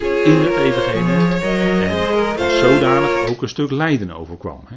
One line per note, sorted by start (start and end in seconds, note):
0.00 0.23 C#4
0.00 0.94 F4
0.00 0.46 G#4
0.00 1.43 C#5
0.23 0.47 C4
0.46 0.94 A#3
0.46 0.69 A#4
0.71 0.94 C5
0.94 1.41 F3
0.94 1.41 G#4
0.94 1.89 C#5
1.42 1.89 F#3
1.42 1.88 A#4
1.42 2.37 D#5
1.88 2.35 G#3
1.88 2.36 G#4
1.88 2.13 C5
2.13 2.37 A#4
2.35 2.81 A3
2.35 3.29 F4
2.35 2.81 C5
2.35 2.83 F5
2.81 3.29 A#3
2.81 3.28 A#4
2.81 3.29 C#5